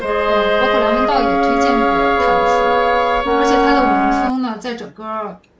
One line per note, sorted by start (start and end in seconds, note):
0.00 1.09 G#3
0.00 3.24 G#4
0.00 1.07 C5
0.00 1.09 D#5
1.09 2.16 C#4
1.09 4.30 C#5
1.09 3.24 F5
2.16 3.23 B3
3.24 3.78 A#3
3.24 4.30 C#4
3.24 4.30 F#5
3.78 4.30 G#3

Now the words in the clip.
呃，包括梁文道也推荐过他的书，而且他的文风呢，在整个